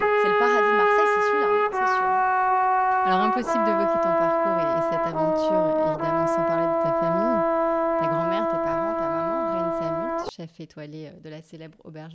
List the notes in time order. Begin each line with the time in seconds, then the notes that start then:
0.00 G#4
1.71 F#4
3.46 E4
5.13 D#4
5.98 E4